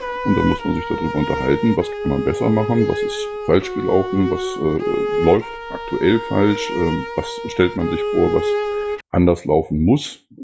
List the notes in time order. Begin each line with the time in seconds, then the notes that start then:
0.00 B4
0.58 A#4
1.79 G#4
3.62 F#4
4.79 G#4
5.39 A#4
7.78 G#4